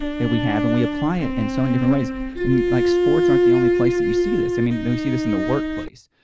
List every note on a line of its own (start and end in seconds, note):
0.00 1.18 D4
1.19 2.35 C4
2.35 4.70 F4
4.70 5.87 D#4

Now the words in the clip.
that we have, and we apply it in so many different ways. And like sports aren't the only place that you see this. I mean, we see this in the workplace.